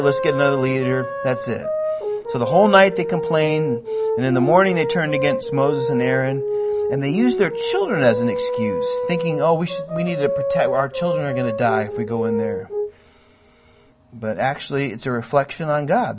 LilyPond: \new Staff \with { instrumentName = "horn" } { \time 4/4 \tempo 4 = 149 c''2 cis''2 | dis''4 gis'8 ais'8 c''4 ais'4~ | ais'4. a'4 f'4 ais'8~ | ais'8 c''4 ais'2 gis'8~ |
gis'4. fis'4 ais'4 b'8~ | b'1 | cis''8 dis''8 cis''2 c''4 | cis''4 g'8 gis'8 ais'4. gis'8 | }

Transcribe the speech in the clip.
Let's get another leader. That's it. So the whole night they complained, and in the morning they turned against Moses and Aaron, and they used their children as an excuse, thinking, "Oh, we should, we need to protect our children are going to die if we go in there." But actually, it's a reflection on God.